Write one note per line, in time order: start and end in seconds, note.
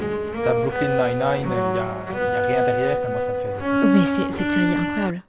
0.00 0.34 G#3
0.34 0.71 A#3
0.71 1.44 B3
1.44 2.13 F#3
2.13 3.59 B3
3.60 4.33 C#4
4.37 5.10 D4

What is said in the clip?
t'as Brooklyn Nine-Nine, il y a, y a rien derrière, mais moi ça me fait. ça me- Oh, mais c'est, cette série est incroyable.